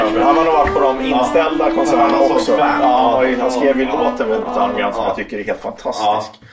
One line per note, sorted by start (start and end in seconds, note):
0.00 0.50 E4
0.50 0.96 G4
0.96 1.21 C4
1.24 1.48 D4
1.49 2.45 E4
2.45 2.95 D4
2.96 3.95 C4
3.96 4.20 B3
4.24 4.45 A3
4.45 4.95 B3